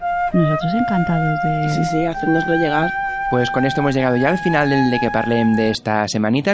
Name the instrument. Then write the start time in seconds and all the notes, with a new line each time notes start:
flute
0.00 F5
0.31 D#5
0.60 F5
2.12 G5
3.94 G#5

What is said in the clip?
nosotros encantados de... Sí, sí, hacérnoslo llegar. Pues con esto hemos llegado ya al final del de que parlem de esta semanita.